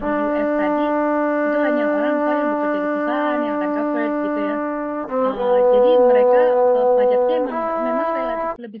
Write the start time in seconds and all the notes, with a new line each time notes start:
0.00 D4
5.08 C4
5.35 B3
7.50 E4